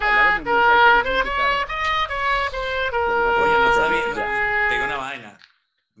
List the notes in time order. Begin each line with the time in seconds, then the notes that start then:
0.00 G#4
0.45 A#4
1.04 C5
1.24 C#5
1.68 D#5
2.08 C#5
2.52 C5
2.91 A#4
4.15 G#4